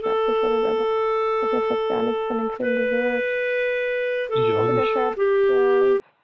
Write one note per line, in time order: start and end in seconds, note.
0.00 2.57 A4
2.61 4.29 B4
4.29 5.15 A4
5.16 6.00 G4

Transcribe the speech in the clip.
schön abgeschottet, aber hat ja fast gar nichts von dem Film gehört. Auch aber der nicht. der